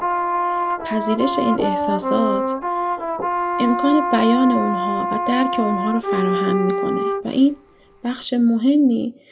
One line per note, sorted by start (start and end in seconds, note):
0.00 0.79 F4
0.79 1.18 E4
1.18 1.59 F4
1.60 2.01 D4
2.01 2.61 C4
2.61 2.99 F4
2.99 3.19 E4
3.21 6.03 F4
6.03 7.24 G4